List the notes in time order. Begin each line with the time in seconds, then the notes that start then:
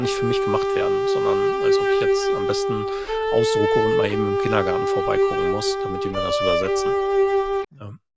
0.00 G4
3.07 A4
4.11 G4
6.13 D5
6.65 G4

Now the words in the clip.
nicht für mich gemacht werden, sondern als ob ich jetzt am besten ausdrucke und mal eben im Kindergarten vorbeigucken muss, damit die mir das übersetzen. Ja.